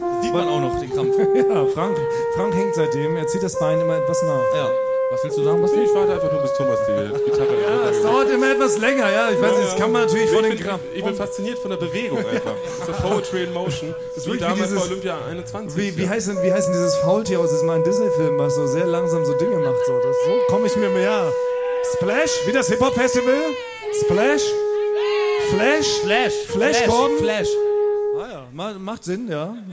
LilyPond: \new Staff \with { instrumentName = "horn" } { \time 4/4 \tempo 4 = 68 f'4 g'4 ais'2 | c''2 gis'4 cis''4 | gis'2 cis''8 b'8 a'4 | b'1~ |
b'2~ b'8 cis''4 b'8~ | b'1~ | b'2. gis'4~ | gis'2 ais'4 gis'4 | }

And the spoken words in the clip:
Das sieht man auch noch, den Krampf. Ja, Frank, Frank hängt seitdem. Er zieht das Bein immer etwas nach. Ja. Was willst du sagen, Basti? Ich warte einfach nur, bis Thomas die Gitarre Ja, es runtergelegt dauert immer etwas länger, ja. Ich weiß Ja, nicht, das ja. kann man natürlich ich von den Krampf. Ich bin fasziniert von der Bewegung einfach. Das ist Poetry in Motion. Das ist wie damals bei dieses- Olympia 21. Wie, wie, ja. heißt denn, wie heißt denn dieses Faultier aus diesem einen Disney-Film, was so sehr langsam so Dinge macht? So, das, so komme ich mir mehr. Ja. Splash? Wie das Hip-Hop-Festival? Splash? Flash? Flash. Flash, Gordon? Flash. Ah ja, ma- macht Sinn, ja.